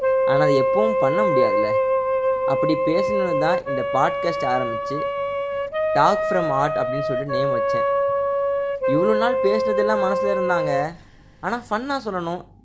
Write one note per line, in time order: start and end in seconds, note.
0.00 3.62 C5
3.63 5.70 C#5
5.70 7.26 D#5
7.26 8.80 C#5
8.80 10.87 C5